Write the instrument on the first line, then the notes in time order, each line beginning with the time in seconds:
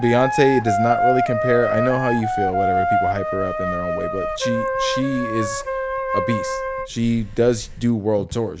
flute
0.00 G#5
0.64 F5
1.26 D#5
1.88 G#5
2.20 F#5
2.51 F5
3.13 D#5
4.39 C5
5.01 C#5
5.65 C5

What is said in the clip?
Beyonce does not really compare. I know how you feel. Whatever people hype her up in their own way, but she she is a beast. She does do world tours.